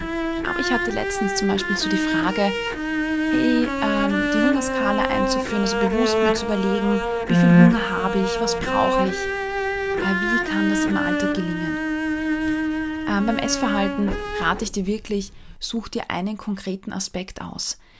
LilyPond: \new Staff \with { instrumentName = "cello" } { \time 4/4 \tempo 4 = 132 e'4 f'4 g'4. f'8 | dis'4 ais'4 dis'2 | cis'4 d'4 c'2 | ais4 a4 ais2 |
f4 ais2 c'4 | g'2 f'4 dis'4 | d'4 dis'2.~ | dis'4 cis'2 gis'4 | }